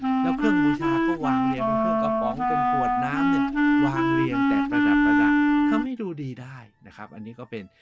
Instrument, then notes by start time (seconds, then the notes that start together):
clarinet
0.00 C4
0.38 D4
0.78 E4
1.20 C4
1.57 A3
2.37 B3
3.11 C#4
3.52 D4
3.92 E4
4.29 C#4
4.69 D4